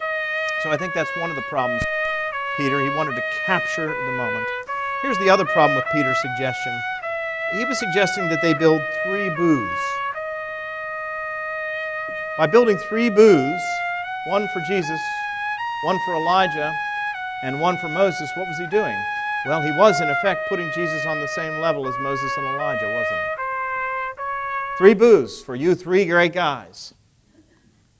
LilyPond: \new Staff \with { instrumentName = "trumpet" } { \time 4/4 \tempo 4 = 77 dis''4 cis''4 dis''4 cis''4 | dis''4 b'4 cis''4 dis''8 e''8 | fis''4 e''4 fis''8 e''8 dis''4 | cis''4 dis''2.~ |
dis''4 f''4 fis''4 gis''4 | ais''4 gis''4 fis''2 | gis''4 fis''8 f''8 dis''2 | cis''4 dis''4 c''4 cis''4 | }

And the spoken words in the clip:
So I think that's one of the problems Peter. He wanted to capture the moment. Here's the other problem with Peter's suggestion he was suggesting that they build three booths. By building three booths, one for Jesus, one for Elijah and one for Moses, what was he doing? Well, he was, in effect, putting Jesus on the same level as Moses and Elijah, wasn't he? Three booths for you three great guys.